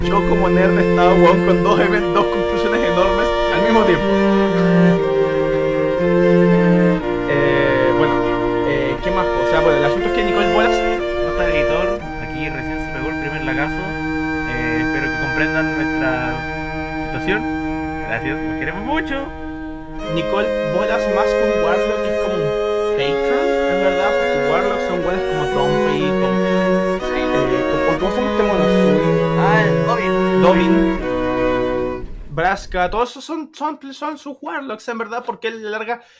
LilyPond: <<
  \new Staff \with { instrumentName = "violin" } { \time 4/4 \tempo 4 = 60 c''2 d''2~ | d''4 c''2 ais'4~ | ais'4 d''4 f''4 d''4 | g''1~ |
g''1 | dis''2. f''4~ | f''4 fis''4 cis''4 dis''8 cis''8 | dis''4 cis''2 b'4 | }
  \new Staff \with { instrumentName = "violin" } { \time 4/4 a'2 ais'2~ | ais'2 a'4 f'4~ | f'4 ais'4 c''4 ais'4~ | ais'1~ |
ais'1 | c''2. cis''4~ | cis''4. b'8 ais'4 fis'4 | b'2 ais'4 fis'4 | }
  \new Staff \with { instrumentName = "viola" } { \time 4/4 f'1 | g'2 f'8 dis'8 d'4~ | d'4 f'2. | dis'1~ |
dis'1~ | dis'4 gis'2.~ | gis'4 fis'2 dis'4 | gis'2 fis'8 e'8 dis'4 | }
  \new Staff \with { instrumentName = "cello" } { \time 4/4 f2 ais4. a8 | g8 f8 dis4 f4 ais,4~ | ais,4 ais4 a4 ais4 | dis1~ |
dis1 | gis2. cis'4 | b4 ais8 gis8 fis4 b8 ais8 | gis8 fis8 e4 fis4 b,4 | }
>>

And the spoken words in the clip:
Yo como nerd estaba, weón, con dos, event- dos conclusiones enormes al mismo tiempo. Eh, bueno, eh, ¿qué más? po? O sea, bueno, el asunto es que Nicole Bolas Nota del editor, aquí recién se pegó el primer lagazo. Eh, espero que comprendan nuestra situación. Gracias, los queremos mucho. Nicole Bolas más que un Warlock es como un patron, en verdad, porque Warlocks son buenos como Domri, como, Sí. eh, como- ¿Cómo se llama este mono azul? Ah, El- el Dobin. el Dobin, Braska, todos esos son, son, son sus Warlocks, en verdad, porque él larga